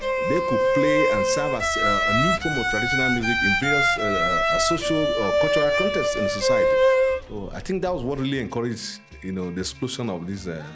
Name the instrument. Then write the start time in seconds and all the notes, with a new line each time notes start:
violin
0.00 C5
1.59 E5
2.40 F#5
3.22 G5
3.62 F5
3.98 E5
4.81 D5
6.40 C5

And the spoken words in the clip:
they could play and serve as uh, a new form of traditional music in various uh, uh, social or cultural contexts in society. So I think that was what really encouraged, you know, the explosion of these uh,